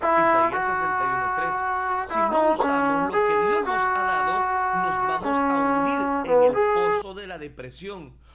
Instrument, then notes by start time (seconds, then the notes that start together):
trombone
0.01 E4
0.52 F#4
2.09 E4
2.31 D#4
2.62 C#4
3.12 G#4
3.65 F#4
5.23 C#4
6.26 B3
6.53 G#4